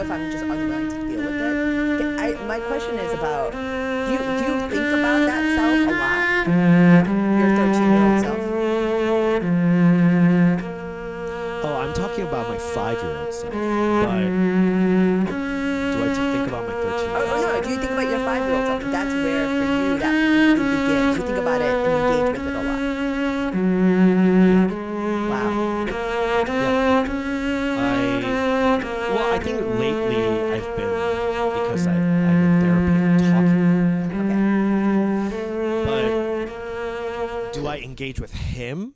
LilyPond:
\new Staff \with { instrumentName = "cello" } { \time 4/4 \tempo 4 = 51 dis'4 d'4 ais4 c'4 | d'8 dis'8 f'8 f8 g4 a4 | f4 ais2~ ais8 gis8 | fis4 cis'4 ais4 c'4 |
cis'4 dis'8 cis'8 b4 cis'4 | fis4 gis4 ais8 c'8 cis'4 | c'8 ais8 a4 ais4 f4~ | f4 g4 a4 ais4 | }